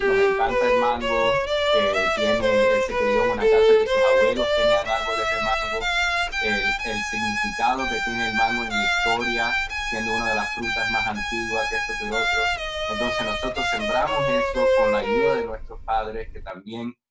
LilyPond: \new Staff \with { instrumentName = "violin" } { \time 4/4 \tempo 4 = 124 g'4 b'4 cis''4 d''4 | e''8 d''8 c''4 b'4 a'4 | c''4 d''4 e''2 | f''4 g''4 gis''2 |
g''2 f''4 g''4 | gis''2 g''4 gis''4~ | gis''4 f''4 dis''2 | f''8 dis''8 cis''4 c''4 ais'4 | }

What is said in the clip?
nos encanta el mango. Eh, tiene, él se crió en una casa que sus abuelos tenían árboles de mango. El, el, significado que tiene el mango en la historia, siendo una de las frutas más antiguas que esto que el otro. Entonces nosotros sembramos eso con la ayuda de nuestros padres que también